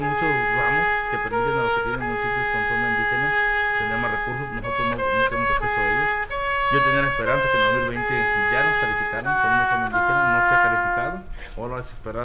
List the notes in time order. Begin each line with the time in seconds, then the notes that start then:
0.00 G#4
1.31 A#4
1.99 G#4
4.62 C#5
4.97 C5
5.30 C#5
5.60 G#4
6.29 C#5
7.24 C5
7.94 G#4
9.24 F#4
9.91 F4